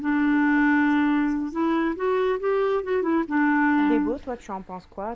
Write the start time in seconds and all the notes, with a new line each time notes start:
0.00 D4
1.51 E4
1.95 F#4
2.39 G4
2.83 F#4
3.02 E4
3.27 D4